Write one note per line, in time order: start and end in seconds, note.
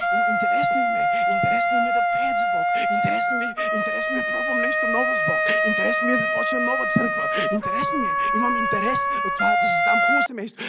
0.00 3.56 F5
3.56 7.59 D#5
7.62 9.39 C#5
9.39 10.26 F5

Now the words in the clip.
Интересно им е. Интересно им е да пеят за Бог. Интересно ми е, интересно ми е пробвам нещо ново с Бог. Интересно ми е да почвам нова църква. Интересно ми е. Имам интерес от това да създам хубаво семейство.